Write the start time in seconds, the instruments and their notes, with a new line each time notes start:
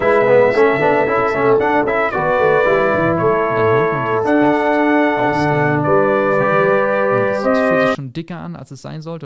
0.00 tuba G#3, trombone E4, horn B4, trumpet E5
0.27 trombone B3
0.54 tuba A3, trombone C#4, horn A4
0.80 tuba B3, trombone D4
1.06 tuba C#4, trombone E4
1.32 tuba A3, trombone C#4
1.59 tuba D4, trombone D4, trumpet F#5
1.84 tuba C#4, trombone E4, trumpet E5
2.10 tuba B3, trombone F#4, horn B4, trumpet D5
2.38 tuba A3
2.64 tuba G3, trombone E4
2.94 tuba E3
3.17 tuba A3, horn A4, trumpet C#5
4.23 trombone D4, tuba D4, trumpet F#5
5.32 tuba D3
5.82 tuba G3, horn B4, trumpet D5
6.39 trombone G4
7.42 tuba C4, horn C5, trumpet D#5